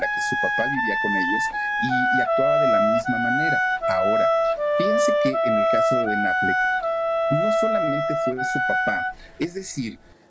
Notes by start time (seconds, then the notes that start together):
0.00 G#5
0.75 A5
1.51 G#5
1.89 F#5
2.25 E5
3.03 F#5
3.80 E5
4.56 D5
5.31 E5
6.05 F#5
6.81 E5
8.36 F#5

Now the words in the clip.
la que su papá vivía con ellos y, y actuaba de la misma manera. Ahora, fíjense que en el caso de Ben Affleck, no solamente fue su papá, es decir,